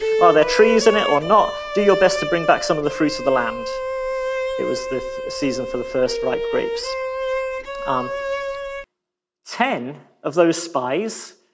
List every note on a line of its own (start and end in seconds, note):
0.00 0.38 A4
0.40 0.80 B4
0.80 1.20 C#5
1.21 2.82 D5
2.84 6.05 C5
6.05 6.82 A#4
6.82 7.63 C5
7.64 8.84 C#5